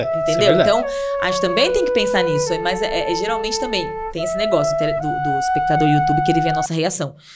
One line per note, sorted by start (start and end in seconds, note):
0.00 0.82 E5
0.82 1.64 C#5
1.64 2.46 B4
2.46 4.12 A4
4.16 5.00 E5
5.00 6.66 F#5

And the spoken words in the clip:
É, é Entendeu? verdade. então, a gente também tem que pensar nisso. Mas é, é- geralmente também tem esse negócio do do, do espectador YouTube que ele vê a nossa reação.